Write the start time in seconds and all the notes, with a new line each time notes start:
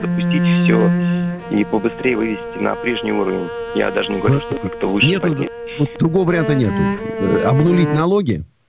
0.00 F3
1.39 A#3
6.28 A3
6.65 G3
6.98 A3
7.66 D3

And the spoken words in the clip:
запустить все и побыстрее вывести на прежний уровень. Я даже не говорю, что как-то выше Нету, поднять. вот другого варианта нету. Э, Обнулить налоги,